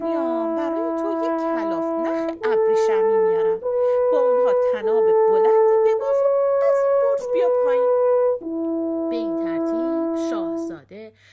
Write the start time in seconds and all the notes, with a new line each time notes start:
0.00 E4
2.41 A4
3.62 B4
4.80 A4
5.99 C#5
7.20 B4
8.41 E4